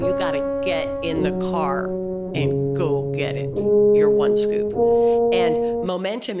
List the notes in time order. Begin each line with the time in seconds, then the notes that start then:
0.00 C#4
1.17 F#3
2.34 C#3
3.55 G#3
4.75 A#3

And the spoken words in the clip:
you got to get in the car and go get it, your one scoop. And momentum